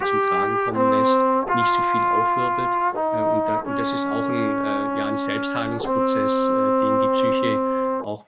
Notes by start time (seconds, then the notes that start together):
0.00 G4
0.73 C4
1.48 F4
2.94 D#4
3.64 C#4
5.85 C4